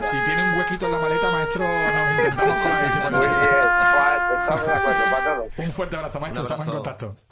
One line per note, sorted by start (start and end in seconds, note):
0.00 0.77 G#4
0.82 1.59 A#4
1.59 2.35 G#4
2.35 3.10 G4
3.10 4.64 F4
4.66 5.43 G4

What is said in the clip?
Si tiene un huequito en la maleta, maestro, nos intentamos colar ahí, si puede Muy ser. bien, Juan, estamos de acuerdo, para todos. Un fuerte abrazo, maestro. Un Estamos en contacto.